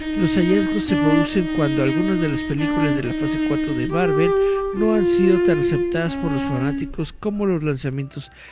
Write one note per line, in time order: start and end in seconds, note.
0.00 0.86 D#4
0.88 1.28 D4
1.28 2.57 D#4
2.58 3.01 D4
3.05 3.89 D#4
3.89 4.76 G4
4.76 6.05 F4
6.05 6.91 C#4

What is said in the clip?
los hallazgos se producen cuando algunas de las películas de la fase 4 de Marvel no han sido tan aceptadas por los fanáticos como los lanzamientos